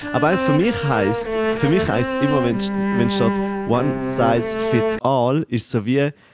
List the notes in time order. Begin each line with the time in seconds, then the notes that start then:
0.01 D4
0.29 C4
0.62 A#3
1.25 A3
1.56 A#3
1.71 A3
1.88 C4
2.51 G3
3.73 C3
4.37 A3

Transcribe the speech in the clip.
Aber auch für mich heißt, für mich heißt immer, wenn st- wenn steht One Size Fits All, ist so wie